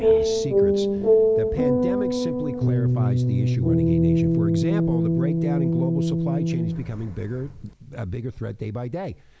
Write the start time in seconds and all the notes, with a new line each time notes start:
0.00 A3
0.50 G3
1.03 A3
1.57 B3
2.60 B2
3.62 E3